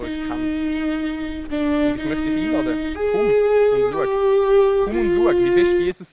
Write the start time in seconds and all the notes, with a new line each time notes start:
0.02 D#4
1.50 D4
1.97 D#4
2.95 G#4
3.92 G4
4.92 F4